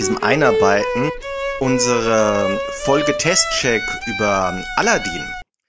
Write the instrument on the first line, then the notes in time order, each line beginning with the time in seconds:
violin
0.00 F#4
0.20 G#4
0.40 A4
0.77 B4
1.21 C#5
1.62 B4
2.02 C#5
2.79 D5
3.23 E5
3.61 F#5
4.01 G5
4.42 F#5